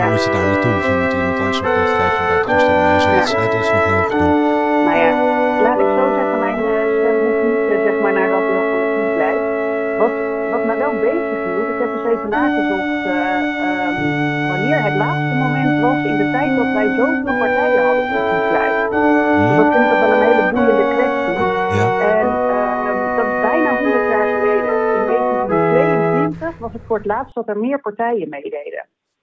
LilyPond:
<<
  \new Staff \with { instrumentName = "trumpet" } { \time 4/4 \tempo 4 = 73 e''2 fis''4 g''4 | e''4 fis''2 e''4~ | e''1~ | e''2. fis''4~ |
fis''1~ | fis''4 g''2 fis''4 | g''4 fis''2 dis''4~ | dis''2. e''4 | }
  \new Staff \with { instrumentName = "horn" } { \time 4/4 b'4 c''2 b'4 | a'2 b'2 | a'1~ | a'1~ |
a'1~ | a'4 b'4 a'2 | b'4 cis''4 ais'4 b'4~ | b'1 | }
  \new Staff \with { instrumentName = "trombone" } { \time 4/4 g'2 a'4 d'4 | e'4 d'2. | cis'1~ | cis'2. d'4~ |
d'1~ | d'2 e'4 d'4~ | d'4 cis'4 fis'2~ | fis'4 gis'4 a'8 fis'8 gis'4 | }
  \new Staff \with { instrumentName = "tuba" } { \time 4/4 e'8 d'8 c'4 b8 a8 b4 | cis'4 d'4 b4 g4 | a1~ | a2. d'4~ |
d'4 d2 d'4 | c'4 b4 cis'4 d'4 | b4 ais4 fis4 b4~ | b2. e4 | }
>>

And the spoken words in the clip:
dan moet je daar naartoe. Of je moet iemand anders opdracht geven om daar te gaan stemmen. Nou, zoiets. Hè, dat is nog een heel gedoe. Nou ja, laat ik zo zeggen, mijn eh, stem hoeft niet eh, zeg maar, naar dat deel van de kieslijst. Wat, wat mij wel bezig hield, ik heb eens even nagezocht eh, ehm, wanneer het laatste moment was in de tijd dat wij zoveel partijen hadden op de kieslijst. Hm? Want dat vind ik toch wel een hele boeiende kwestie. Ja? En ehm, dat is bijna 100 jaar geleden. In 1922 was het voor het laatst dat er meer partijen meededen.